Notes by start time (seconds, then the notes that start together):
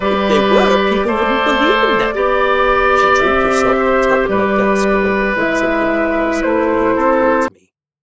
0.00 G3 G4 B4 D5
1.06 A3 A4 C5
2.13 B3 G4 D5
3.19 C4 E5
3.78 C5
4.28 G3 B4 D5
5.35 G#3 E4 E5
6.42 A3 C5
6.95 C4 A4